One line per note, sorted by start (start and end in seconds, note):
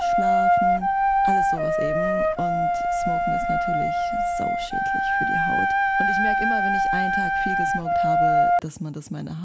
0.00 0.78 F5
0.80 1.56 G5
1.56 2.34 D#5
2.36 4.69 F5
4.69 7.80 G5
7.83 8.59 F5